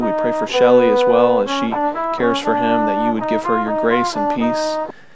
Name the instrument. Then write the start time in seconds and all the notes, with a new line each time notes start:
trombone
0.00 D#4
0.52 B3
1.45 C#4
1.74 D4
1.94 E4
2.20 C#4
2.43 D4
3.19 D#4
3.43 F4
3.66 D#4
3.90 F4
4.14 D4
4.40 D#4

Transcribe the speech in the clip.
We pray for Shelley as well as she cares for him that you would give her your grace and peace